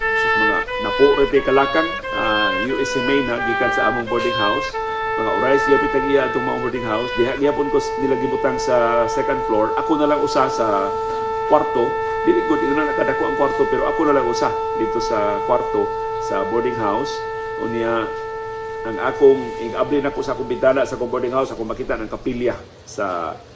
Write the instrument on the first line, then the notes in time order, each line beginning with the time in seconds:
oboe
0.00 A4
0.66 B4
1.35 C#5
2.02 C5
2.68 B4
3.36 G4
4.06 C5
4.72 A4
6.73 B4
7.42 A4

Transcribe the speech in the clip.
Sus mga napo rete kalakang uh, USC Main na gikan sa among boarding house. Mga orais gapit tag iya atong mga boarding house. Diha gyapon ko nila gibutang sa second floor. Ako na lang usa sa kwarto. Dili ko di na nakadako ang kwarto pero ako na lang usa dito sa kwarto sa boarding house. Unya ang akong igabli na ko sa akong bintana sa akong boarding house ako makita ng kapilya sa